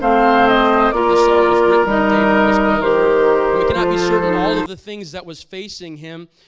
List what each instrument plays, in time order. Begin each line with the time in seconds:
0.00 bassoon A3, clarinet C4, oboe C5, flute F5
0.47 flute D#5
0.91 bassoon A#3, clarinet F4, oboe A#4, flute D5
1.85 bassoon G3, clarinet D#4, flute D#5
2.81 bassoon D#3, clarinet G4, flute C5
3.74 bassoon F3, clarinet F4, oboe A4
4.22 clarinet D#4